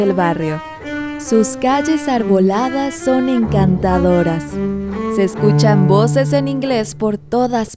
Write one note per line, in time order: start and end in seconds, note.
0.00 0.18 C4
0.18 0.38 D4
0.38 0.81 D#4
0.83 1.26 D4
1.26 1.69 C4
1.71 2.14 D4
2.14 2.58 G3
2.59 3.00 E4
3.00 3.43 F4
3.43 3.86 D2
3.88 4.08 C#4
4.08 4.50 D4
4.50 4.93 G3
4.94 5.37 A3
5.38 6.67 D3